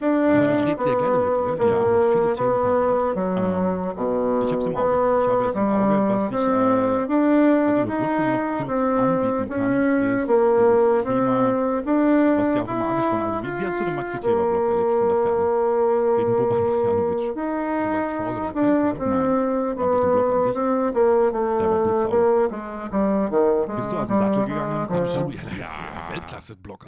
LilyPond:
\new Staff \with { instrumentName = "bassoon" } { \time 4/4 \tempo 4 = 76 d'4 b4 ais4 b4 | fis4 b,4 b4 g4 | c'4 d'4 dis'4 c'4 | cis'4 ais4 c'4 d'4 |
e'4 f'4 ais2~ | ais2 dis'4. d'8 | c'4 b4 c'8 ais8 a4 | ais8 gis8 g8 dis8 gis8 g8 gis8 f8 | }